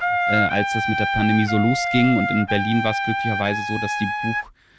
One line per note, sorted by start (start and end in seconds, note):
0.00 0.49 F5
0.49 1.47 G5
1.47 2.46 F5
2.47 3.43 G5
3.43 4.42 G#5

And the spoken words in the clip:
äh, als das mit der Pandemie so losging und in Berlin war es glücklicherweise so, dass die Buch